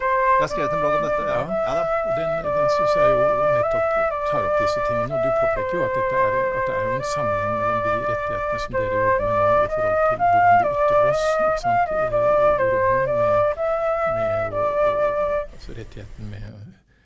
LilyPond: \new Staff \with { instrumentName = "flute" } { \time 4/4 \tempo 4 = 124 c''4 d''2 e''4~ | e''4 d''2~ d''8 e''8~ | e''8 d''2 e''4 c''8~ | c''2~ c''8 d''4.~ |
d''2 c''4 d''4 | dis''4 f''4 d''4 dis''4 | f''8 dis''8 d''4 c''4 d''4 | e''2 d''2 | }